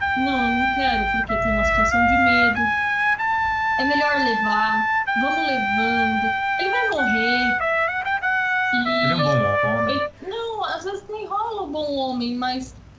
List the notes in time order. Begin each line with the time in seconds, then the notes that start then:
0.00 G5
1.28 E5
1.91 F5
2.54 G#5
3.18 A5
5.06 G5
6.97 F#5
7.60 E5
7.87 F#5
8.04 G5
8.21 F#5
8.84 E5
9.18 D5